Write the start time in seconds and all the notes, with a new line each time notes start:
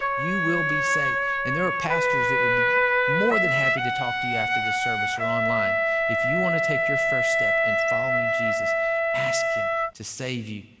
0.00 C#5
1.89 B4
3.30 E5
3.77 F#5
5.19 E5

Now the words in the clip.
you will be saved. And there are pastors that would be more than happy to talk to you after this service or online. If you want to take your first step in following Jesus, ask Him to save you